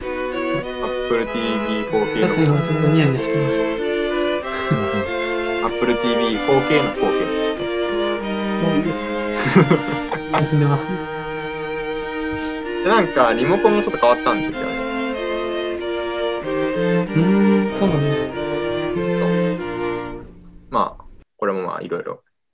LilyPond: <<
  \new Staff \with { instrumentName = "violin" } { \time 4/4 \tempo 4 = 95 b'8 cis''8 dis''4 e''4 fis''4 | e''4 c''4 d''4 e''4 | f''4 d''4 f''4 dis''4 | d''4 dis''4 f''2 |
g''1 | ais''4 gis''4 g''4 f''4 | dis''4 d''4 c''4 ais'4 | dis''4 d''4 c''4 ais'4 | }
  \new Staff \with { instrumentName = "violin" } { \time 4/4 fis'4 b'2.~ | b'4 a'4. b'8 c''4~ | c''4 ais'4 d''4 g'8 a'8 | ais'2 c''4 ais'4~ |
ais'1~ | ais'2. c''4~ | c''4 ais'4 g'8 a'8 ais'4~ | ais'8 a'8 ais'4 a'4 f'4 | }
  \new Staff \with { instrumentName = "viola" } { \time 4/4 dis'8 e'8 fis'4 gis'4 a'4 | gis'4 e'4 f'4 g'4 | f'4. g'8 d'4 dis'4 | f'4 dis'2 d'4 |
dis'1 | f'8. dis'16 f'4 dis'4 c'4 | f'2 dis'4 d'4 | dis'4 f'4. dis'8 d'4 | }
  \new Staff \with { instrumentName = "cello" } { \time 4/4 b2 gis4 dis4 | e4 a4 d'4 c'8 ais8 | a4 ais4 b4 c'4 | ais8 gis8 g4 gis4 ais4 |
dis2. dis'4 | d'2 dis'4 a4~ | a4 ais4 dis8 f8 g4 | c4 d8 dis8 f4 ais,4 | }
>>